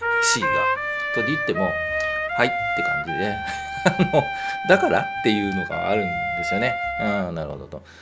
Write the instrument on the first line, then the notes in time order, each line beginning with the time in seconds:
trumpet
0.01 A#4
0.40 C5
0.76 D5
1.54 D#5
2.29 F5
3.06 G5
5.70 F5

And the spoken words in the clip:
C が と言ってもはいって感じであのだからっていうのがあるんですよね。うん、なるほどと。